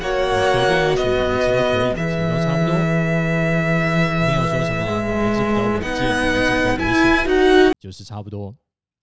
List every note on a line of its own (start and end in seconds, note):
0.00 0.97 A#3
0.00 1.93 F#4
0.00 0.98 C#5
0.00 0.96 F#5
0.96 1.94 B3
0.96 7.73 B4
0.96 1.93 D#5
1.93 4.85 E3
1.93 5.80 G#4
1.93 5.81 E5
4.85 5.81 G#3
5.80 6.78 B3
5.80 6.77 D#4
5.80 6.78 F#5
6.78 7.24 E4
6.78 7.26 E4
6.78 7.27 G#5
7.24 7.73 D#4
7.24 7.73 F#4
7.24 7.73 F#5